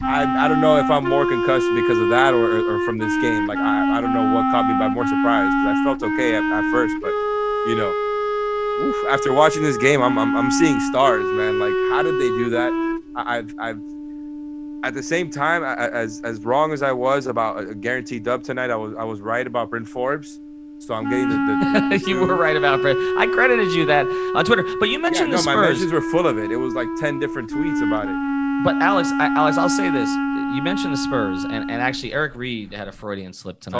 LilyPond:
\new Staff \with { instrumentName = "clarinet" } { \time 4/4 \tempo 4 = 60 c'4 f'2 dis'8 cis'8 | c'4 cis'4 dis'4 gis'4~ | gis'2 cis'4 fis'4~ | fis'8 e'8 d'2.~ |
d'1~ | d'4 cis'4 fis'2~ | fis'4 e'2~ e'8 d'8 | cis'1 | }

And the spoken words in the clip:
I I don't know if I'm more concussed because of that or or from this game. Like I I don't know what caught me by more surprise because I felt okay at, at first, but you know. Oof, after watching this game, I'm, I'm I'm seeing stars, man. Like, how did they do that? I've I've at the same time, as as wrong as I was about a guaranteed dub tonight, I was I was right about Bryn Forbes. So I'm getting the. the, the, the you were right about Brent. I credited you that on Twitter, but you mentioned yeah, no, the Spurs. my mentions were full of it. It was like ten different tweets about it. But Alex, I, Alex, I'll say this: you mentioned the Spurs, and, and actually Eric Reid had a Freudian slip tonight.